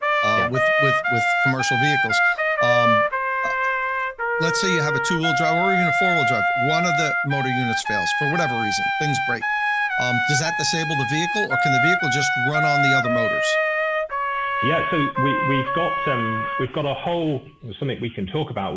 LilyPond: \new Staff \with { instrumentName = "trumpet" } { \time 4/4 \tempo 4 = 115 d''4 dis''4 f''4 g''4 | f''8 dis''8 d''4 c''2 | ais'2 f''2~ | f''2 g''4 gis''4 |
g''2 gis''4 fis''4 | gis''2 f''4 fis''4 | f''4 dis''2 cis''4~ | cis''4 c''4 cis''2 | }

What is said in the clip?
uh, yeah. with with with commercial vehicles. Um, uh, let's say you have a two wheel drive or even a four wheel drive. One of the motor units fails for whatever reason. Things break. Um, does that disable the vehicle, or can the vehicle just run on the other motors? Yeah, so we, we've got um, we've got a whole something we can talk about.